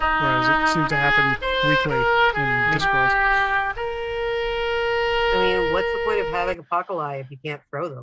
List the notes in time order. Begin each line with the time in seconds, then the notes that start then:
0.00 D#4
0.89 G#4
1.41 C5
1.89 A#4
2.33 G#4
2.80 G4
3.76 A#4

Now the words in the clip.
whereas it seems to happen weekly in I mean, Discworld. I mean, what's the point of having apocalypse if you can't throw them?